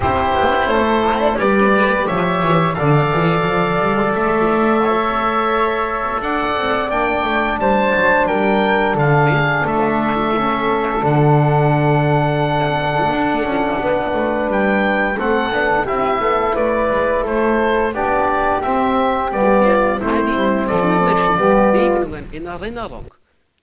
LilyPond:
<<
  \new Staff \with { instrumentName = "oboe" } { \time 4/4 \tempo 4 = 87 c''2 d''4 e''4 | f''2 e''2~ | e''4 fis''4 g''4 a''4 | g''4 f''4 e''2 |
fis''1~ | fis''4 g''4 fis''4 e''4 | d''4 c''4 d''4 e''4 | d''4 c''4 d''2 | }
  \new Staff \with { instrumentName = "flute" } { \time 4/4 g'4 a'4 b'4 cis''4 | d''2. cis''4~ | cis''4 d''2 c''4 | ais'4 a'8 gis'8 a'2~ |
a'1 | b'2 a'4 g'8 a'8 | b'4 a'4 g'2~ | g'8 f'8 e'4 a'4 g'8 f'8 | }
  \new Staff \with { instrumentName = "trombone" } { \time 4/4 e'2 g'2 | a'1~ | a'2 d'2~ | d'2. cis'4 |
d'1~ | d'2 c'8 d'8 e'4~ | e'2 d'4 c'4 | b4 c'2 b4 | }
  \new Staff \with { instrumentName = "double bass" } { \time 4/4 c'8 b8 a4 g4 f8 e8 | d8 e8 f8 g8 a2~ | a4 d'8 c'8 ais8 a8 g8 fis8 | g4 d4 a2 |
d2. d'8 cis'8 | b8 a8 g4 a8 b8 c'8 b8 | a8 gis8 a4 b4 c'4 | g4 a8 g8 f4 g4 | }
>>